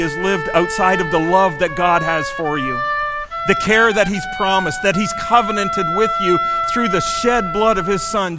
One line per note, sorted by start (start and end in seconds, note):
0.00 1.64 A4
1.66 2.44 C#5
2.44 3.26 D5
3.30 3.68 E5
3.68 3.89 F#5
3.89 4.09 G5
4.13 4.92 F#5
4.92 8.20 E5